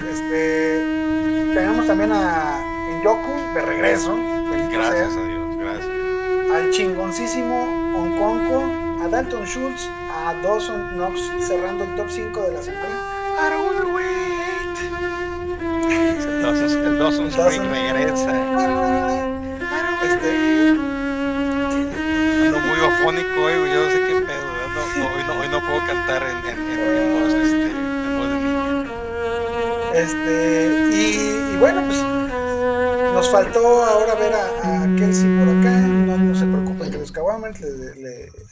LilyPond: \new Staff \with { instrumentName = "cello" } { \time 4/4 \tempo 4 = 52 dis'2 e'2~ | e'4 fis'4 e'2 | f'2. g'4 | f'4. e'8 d'4 c'4~ |
c'4 f'8 dis'8 cis'4 dis'8 f'8 | fis'4 f'2 dis'4 | cis'4 ais4 dis'4 cis'4 | b4 ais4 fis2 | }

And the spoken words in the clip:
Este, tenemos también a Yoku de regreso, bendito gracias a Dios, gracias a Dios. Al chingoncísimo Onconco, a Dalton Schultz, a Dawson Knox cerrando el top 5 de la semana. I don't wanna wait. El Dawson, el Dawson, regresa. I don't wanna wait. I don't wanna este. Ando muy afónico hoy, Yo no sé qué pedo. hoy, no, puedo cantar en, voz, este, en voz de niña. Este, y, bueno, pues nos faltó ahora ver a, Kelsey por acá. No, no se preocupen, que los le,